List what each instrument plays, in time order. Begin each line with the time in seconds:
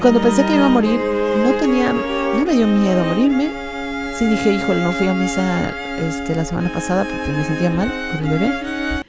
0.00 cello G3, viola D#4, violin A#4 D#5
0.81 cello G#3, violin G#4 C5
1.63 cello A#3, viola C#4, violin C#5
2.07 violin G4
2.43 cello C4, viola D#4, violin G#4 D#5
3.29 viola C#4, cello C#4, violin F5
6.57 cello C4, viola D#4, violin G#5
7.79 violin F#5
8.20 viola C#4, cello C#4, violin F5
8.61 viola D#4, violin F#5